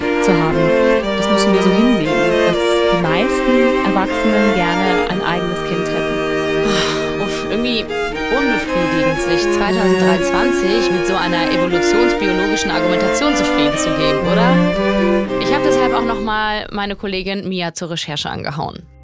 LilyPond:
<<
  \new Staff \with { instrumentName = "violin" } { \time 4/4 \tempo 4 = 118 ais'4 c''4 d''4 dis''4 | f''8 dis''8 d''4 c''2 | f''2 dis''2~ | dis''2.~ dis''8 f''8 |
g''4 gis''2 ais''4 | gis''2. f''4 | g''4 f''2 dis''4 | d''2 c''2 | }
  \new Staff \with { instrumentName = "violin" } { \time 4/4 f'2 ais'2 | c''4 ais'4 g'2 | c''4 ais'8 gis'8 g'2~ | g'2.~ g'8 gis'8 |
ais'4 c''4 cis''2~ | cis''2 c''4 ais'4~ | ais'4 c''4 d''4. c''8~ | c''4 b'4 g'2 | }
  \new Staff \with { instrumentName = "viola" } { \time 4/4 d'4 c'4 g'2 | f'2 dis'2~ | dis'4 d'4 ais2~ | ais1 |
dis'2 f'4 fis'4 | f'2 dis'4 f'4 | dis'2 d'4 dis'8 g'8 | gis'8 d'8 g'8 f'8 dis'2 | }
  \new Staff \with { instrumentName = "cello" } { \time 4/4 ais4 a4 g2 | a4 ais4 c'2 | a4 ais4 dis2~ | dis1 |
dis'8 d'8 c'4 ais8 gis8 fis4 | cis'4 c'8 ais8 c'4 d'4 | dis'4 a4 b4 c'4 | f4 g4 c2 | }
>>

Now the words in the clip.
zu haben. Das müssen wir so hinnehmen, dass die meisten Erwachsenen gerne ein eigenes Kind hätten. Uff, irgendwie unbefriedigend, sich 2023 mit so einer evolutionsbiologischen Argumentation zufrieden zu geben, oder? Ich habe deshalb auch nochmal meine Kollegin Mia zur Recherche angehauen.